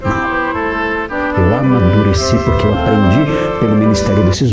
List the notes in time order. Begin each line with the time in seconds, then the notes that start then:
0.00 C4 E4 G4 C5
0.28 B3
0.52 A3 A4
1.08 B3 D4 G4 D5
1.33 A4
1.62 G3 B4
1.68 G4
2.16 C4 C5 E5
2.44 B3
2.71 A3 C4 F5
3.00 G3 E5
3.25 F3 A4 D5
3.80 G3 G4 B4
4.10 F4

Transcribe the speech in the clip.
Não. Eu amadureci porque eu aprendi pelo ministério desses